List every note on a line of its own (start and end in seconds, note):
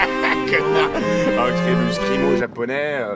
0.00 0.48 C4
0.00 0.48 D#4
0.00 0.96 G4
0.00 0.49 C5
0.48 0.95 A#3
0.48 0.97 D4
0.48 0.97 G4
0.95 1.20 G#3
0.95 1.45 D#4
0.95 1.44 C5
0.95 1.95 C5
1.22 1.46 G3
1.44 1.94 F3
1.44 1.93 G#4
1.44 2.42 D5
1.95 2.42 G3
1.95 2.18 G4
1.95 2.42 B4
2.18 2.42 F4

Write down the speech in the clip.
du moment. Alors, le scrimo japonais.